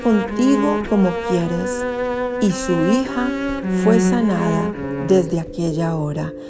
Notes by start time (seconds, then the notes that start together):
0.00 A#3
0.29 G#3
0.86 A#3
1.41 B3
2.49 C4
3.07 C#4
3.62 F#3
4.18 G#3
4.73 C#3